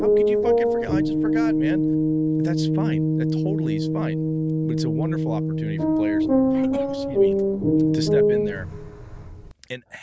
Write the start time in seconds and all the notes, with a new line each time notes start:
0.00 G#3
0.43 A#3
0.88 D#3
5.78 D#4
6.28 C4
6.70 C#4
7.14 G3
7.63 D#3
8.05 G#3